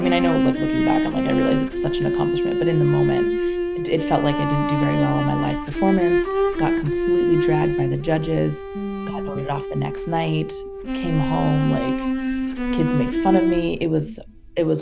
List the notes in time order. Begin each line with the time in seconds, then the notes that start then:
0.00 C4
0.54 D#4
1.11 C4
1.72 F4
3.96 D4
5.74 E4
5.99 F4
6.24 G4
6.55 E4
6.86 F4
8.00 G4
10.84 C4
12.56 B3
13.12 E4